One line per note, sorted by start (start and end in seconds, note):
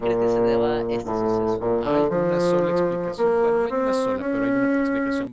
0.00 1.03 A#2
1.04 1.57 A2
1.60 1.83 A#2
1.83 2.09 D3
2.09 3.14 F3
3.17 3.69 A#3
3.69 4.19 C4
4.19 5.25 C#4